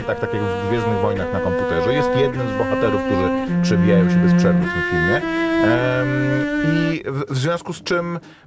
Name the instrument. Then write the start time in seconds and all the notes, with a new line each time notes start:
cello
0.00 A#3
1.18 B3
2.34 C4
3.47 F3
4.63 F4
5.20 E4
5.79 D4